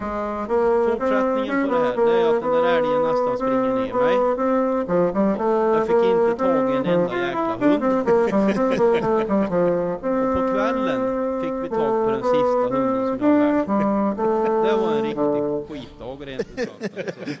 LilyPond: \new Staff \with { instrumentName = "bassoon" } { \time 4/4 \tempo 4 = 123 gis4 ais4 c'4 cis'8 b8 | ais4 b2 c'4 | b4 c'4 f8 g8 a4 | ais4 c'4 f8 f'8 e'8 d'8 |
c'8 ais8 g8 c'8 ais8 a8 g8 f8~ | f8 c'2.~ c'8 | a4 b4 c'4 d'4 | g4 a2 d4 | }